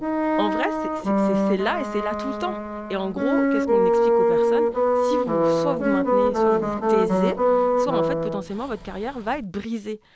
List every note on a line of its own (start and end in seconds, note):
0.00 1.04 D#4
1.04 1.56 G3
1.57 3.14 G#3
3.14 3.66 C#4
3.66 4.72 A#3
4.73 5.25 B3
5.26 5.78 E3
5.78 6.04 C#4
6.04 6.30 B3
6.33 6.59 A3
6.60 6.80 G#3
6.80 7.06 A3
7.08 7.34 F#3
7.36 7.87 B3
7.87 8.40 E3